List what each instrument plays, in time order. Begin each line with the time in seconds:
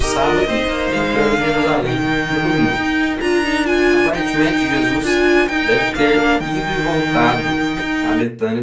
0.00 cello D#4, viola G4, violin A#4 D#5
0.22 cello D4, viola F4
0.46 cello C4, viola D#4, violin C5
0.68 cello A#3
0.92 cello G#3, violin F5
1.35 cello A#3, viola D4, violin A#4
1.83 cello D#3, viola D#4, violin G5
2.73 cello D#4
3.20 cello D4, viola F4, violin A#5
3.44 viola D#4
3.65 viola F4, violin G#5
4.13 viola D#4, cello D#4, violin G5
5.02 cello D4, viola F4, violin G#5
5.48 cello D#4, viola D#4, violin G5
5.94 cello A#3, viola D4, violin F5
6.40 cello D#3, viola D#4, violin G5
7.79 cello D#4